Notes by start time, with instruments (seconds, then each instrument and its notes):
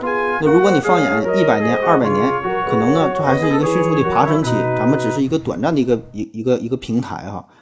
0.00 tuba B3, trombone F4, horn G#4, trumpet G#5
0.40 tuba A#3, trombone F#4, horn A#4, trumpet F#5
0.62 horn C5
0.83 tuba G#3, trombone G#4, horn C#5, trumpet F5
1.23 tuba F#3, trombone A#4, trumpet D#5
1.60 tuba G#3, trombone G#4, horn C5
1.82 trombone F#4
2.01 tuba C#3, trombone F4, horn G#4, trumpet C#5
2.43 tuba F#3, trombone F#4, horn A#4
2.64 tuba G#3, horn B4
2.83 tuba A#3, horn C#5
2.99 tuba F#3
3.23 tuba B3, trumpet D#5
3.40 trombone G#4, horn B4
3.51 trombone A4
3.60 tuba E3, trombone G#4, trumpet C#5
4.01 tuba F#3, trombone F#4, horn A#4
4.24 trombone E4
4.42 tuba B2, trombone D#4, horn F#4, trumpet B4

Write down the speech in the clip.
那如果你放眼一百年、二百年，可能呢，这还是一个迅速的爬升期，咱们只是一个短暂的一个一一个一个平台哈。